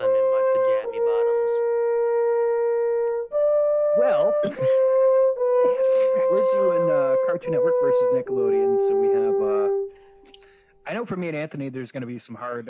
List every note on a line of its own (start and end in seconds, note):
0.00 0.82 C5
0.84 3.30 A#4
3.31 4.54 D5
4.56 5.36 C5
5.36 5.76 B4
5.76 7.40 C5
7.43 8.25 B4
8.26 9.90 G4